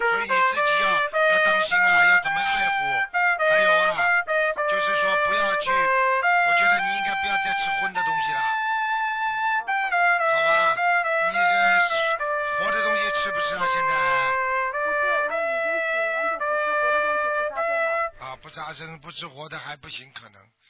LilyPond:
\new Staff \with { instrumentName = "trumpet" } { \time 4/4 \tempo 4 = 106 ais'8 c''8 d''4 dis''4 f''4 | g''4. f''8 dis''4 f''8 dis''8 | d''2 c''4 f''4 | g''2 a''2~ |
a''4 g''8 f''8 e''4 f''8 e''8 | f''4 e''8 d''2~ d''8 | c''2 d''4 e''4~ | e''4 d''2 e''4 | }